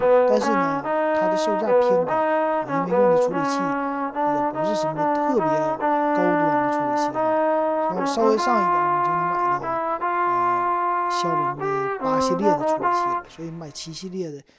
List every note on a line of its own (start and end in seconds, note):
0.00 0.40 B3
0.42 0.84 C#4
0.84 1.65 D#4
1.65 2.07 B3
2.08 2.67 D#4
2.67 2.87 C#4
2.90 3.30 B3
3.30 4.13 C#4
4.13 4.54 D4
4.54 4.95 D#4
4.95 5.37 D4
5.38 5.79 D#4
5.80 7.13 D4
7.13 7.96 D#4
7.97 8.17 C#4
8.19 8.37 C4
8.37 9.61 F4
9.62 10.00 E4
10.00 11.56 F4
11.60 12.00 G4
12.00 12.40 C4
12.40 12.59 D4
12.59 12.80 D#4
12.82 13.23 F4